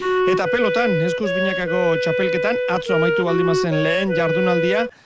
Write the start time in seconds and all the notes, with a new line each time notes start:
0.00 F#4
0.42 B4
1.23 C#5
1.64 B4
2.86 A#4
3.25 F#4
3.70 C#5
4.08 B4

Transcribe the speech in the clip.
Eta pelotan, eskuz binakako txapelketan, atzo amaitu baldimazen lehen jardunaldia,